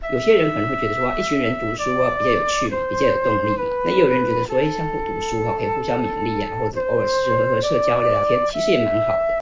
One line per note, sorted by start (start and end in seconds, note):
0.02 1.78 E5
1.78 2.68 D5
2.71 3.56 C5
3.56 4.46 B4
4.48 6.72 A4
6.75 7.62 C5
7.62 8.51 D5
8.52 9.40 E5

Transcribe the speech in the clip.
有些人可能会觉得说，一群人读书啊比较有趣嘛，比较有动力嘛。那也有人觉得说，哎，相互读书哈，可以互相勉励啊，或者偶尔吃吃喝喝、社交聊聊天，其实也蛮好的。